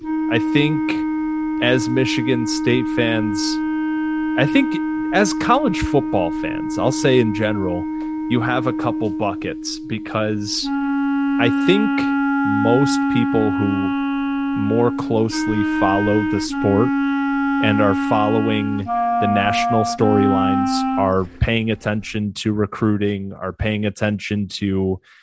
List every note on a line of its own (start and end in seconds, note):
0.00 10.59 D#4
10.61 15.29 C#4
15.29 16.47 D#4
16.48 18.83 C#4
18.84 19.98 A#3
19.98 21.16 C4